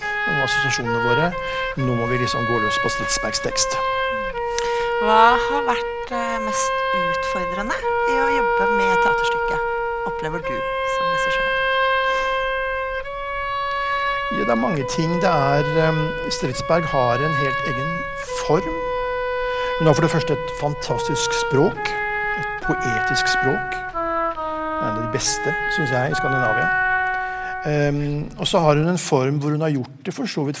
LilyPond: \new Staff \with { instrumentName = "oboe" } { \time 4/4 \tempo 4 = 69 gis'4 ais'8 c''8 cis''2 | c''4 ais'2 c''4~ | c''4 ais'2. | c''2. cis''4~ |
cis''4 b'2 cis''4~ | cis''4 b'2. | ais'4 gis'4 fis'4. e'8 | dis'4 gis'4 fis'2 | }